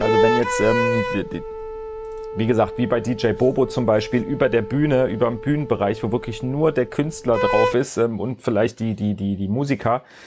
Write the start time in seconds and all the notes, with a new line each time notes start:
0.01 A4
0.42 B4
1.20 A4
7.34 B4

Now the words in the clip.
Also wenn jetzt ähm, die, wie gesagt, wie bei DJ Bobo zum Beispiel, über der Bühne, über dem Bühnenbereich, wo wirklich nur der Künstler drauf ist ähm, und vielleicht die, die, die, die Musiker.